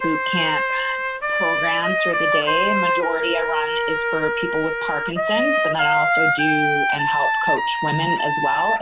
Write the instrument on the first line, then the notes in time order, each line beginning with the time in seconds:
trumpet
0.00 C5
1.21 D5
1.82 D#5
2.12 D5
2.46 C5
3.02 A#4
5.15 D#5
5.78 F5
6.38 G5
6.98 A5
7.57 A#5
8.18 A5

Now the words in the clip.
boot camp programs through the day. Majority I run is for people with Parkinson's, but then I also do and help coach women as well,